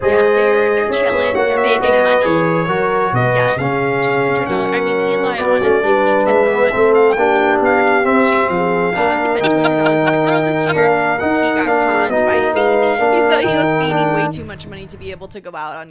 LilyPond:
<<
  \new Staff \with { instrumentName = "trumpet" } { \time 4/4 \tempo 4 = 134 dis''2 e''4 fis''8 e''8 | dis''4 cis''2 dis''4 | f''2 fis''2 | d''2 e''4. f''8 |
g''4 f''4 e''4 f''4~ | f''4 g''2. | f''4 fis''4 f''4 dis''4 | f''2 g''2 | }
  \new Staff \with { instrumentName = "horn" } { \time 4/4 c''2 cis''2 | b'2 ais'4 b'4 | gis'2 ais'2 | fis'4 b'2 a'4 |
g'2. gis'4 | ais'1~ | ais'2~ ais'8 gis'8 fis'4 | b'4 ais'2. | }
  \new Staff \with { instrumentName = "trombone" } { \time 4/4 gis'2. fis'4~ | fis'4 gis'4 fis'2 | cis'1 | b8 cis'8 d'4. b8 c'4 |
d'2 c'2 | d'4 dis'2. | d'4 dis'4 d'4 dis'4~ | dis'4 d'4 dis'4 d'4 | }
  \new Staff \with { instrumentName = "tuba" } { \time 4/4 gis2 cis'8 b8 ais4 | b4 e4 fis4 b,4 | cis2 fis2 | b8 a8 g4 gis4 a4 |
ais4 b4 c'4 f4 | ais4 dis2. | ais4 dis'4 ais4 b8 ais8 | gis4 ais4 dis2 | }
>>